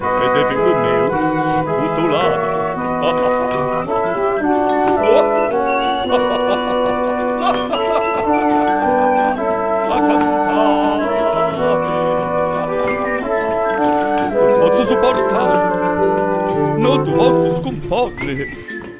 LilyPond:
<<
  \new Staff \with { instrumentName = "flute" } { \time 4/4 \tempo 4 = 109 dis''4 e''4 fis''4 e''4~ | e''4 dis''2 e''4 | fis''4 e''4 fis''4 d''4~ | d''2 e''4 fis''4 |
g''4 e''4 fis''2 | e''4 d''2. | e''4 fis''4 e''8 d''8 c''4 | d''8 c''8 b'4 a'4 g'4 | }
  \new Staff \with { instrumentName = "saxophone" } { \time 4/4 b'1 | cis''4 b'2 a'8 g'8 | fis'4 b'4 cis''4 b'4~ | b'2 a'2 |
b'4 a'2. | ais'4 b'2. | a'2 b'4 a'4~ | a'4. g'4 fis'8 e'4 | }
  \new Staff \with { instrumentName = "trombone" } { \time 4/4 fis'4 gis'4 fis'4 gis'4 | fis'2. e'4 | d'2 cis'4 fis'4~ | fis'2 e'4 d'4~ |
d'4 e'4 d'2 | e'4 fis'2 g'4 | e'4 d'4 b4 e'4 | d'2~ d'8 c'8 b4 | }
  \new Staff \with { instrumentName = "tuba" } { \time 4/4 b4 gis4 dis4 gis4 | ais4 b2 cis'4 | d'4 gis4 ais4 b4~ | b2 cis'4 d'4 |
b4 cis'4 d'2 | cis'4 b2. | cis'4 d'4 gis4 a8 g8 | fis4 g4 d4 e4 | }
>>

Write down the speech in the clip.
e de fillo meu sputulata. A cantare. Non posso sopportare, non ti posso scomporre.